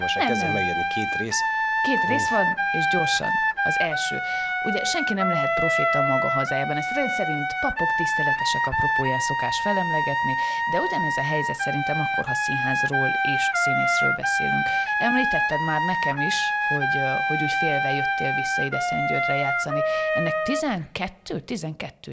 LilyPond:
\new Staff \with { instrumentName = "trumpet" } { \time 4/4 \tempo 4 = 93 g''2 a''2 | g''4 a''8 g''8 fis''2 | e''2 fis''2 | a''4 ais''8 a''8 ais''2~ |
ais''2 g''4 gis''4 | g''4 f''4 g''4 gis''4 | ais''4 gis''4 g''2~ | g''4 f''4. dis''4. | }